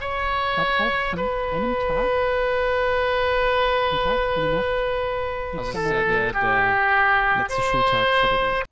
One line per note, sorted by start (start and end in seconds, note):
0.00 1.15 C#5
1.16 5.74 B4
5.74 6.32 A4
6.34 7.49 G4
7.49 8.64 C5